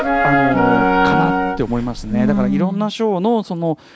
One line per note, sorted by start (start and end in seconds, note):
0.00 0.52 C#4
0.00 1.57 C#4
0.00 0.55 G#4
0.00 0.54 F5
0.52 1.57 F#3
0.52 1.60 A#4
0.52 1.60 F#5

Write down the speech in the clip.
あのーかなって思いますね、うん。だからいろんな賞のその